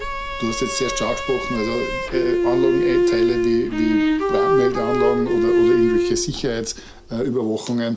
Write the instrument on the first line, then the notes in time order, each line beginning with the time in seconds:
viola
0.00 C#5
1.56 C5
2.12 F4
3.71 D#4
4.19 G4
4.74 G#4
5.25 F4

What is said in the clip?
Du hast jetzt sehr stark gesprochen, also äh, Anlagenteile wie, wie Brandmeldeanlagen oder, oder irgendwelche Sicherheitsüberwachungen.